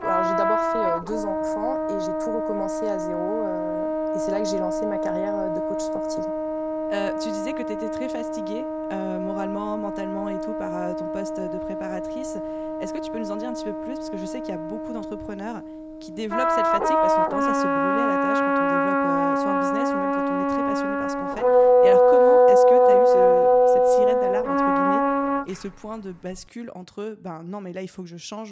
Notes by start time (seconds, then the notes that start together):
0.00 E4
1.09 D#4
16.30 E4
16.82 D#4
17.30 C#4
21.39 B3
24.44 C#4